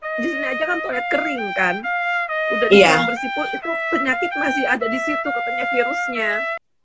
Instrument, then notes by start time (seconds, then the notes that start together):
trumpet
0.02 D#5
0.92 F5
1.37 G5
1.83 F5
2.28 D#5
2.71 F5
3.16 G5
3.62 E5
4.10 F5
4.31 G5
4.80 E5
5.24 F5
6.14 E5